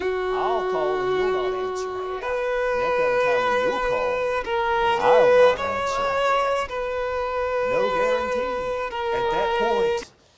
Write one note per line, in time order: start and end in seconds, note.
0.00 2.21 F#4
2.21 4.43 B4
4.44 5.00 A#4
5.00 5.56 B4
5.57 6.68 C#5
6.68 8.90 B4
8.90 10.01 A#4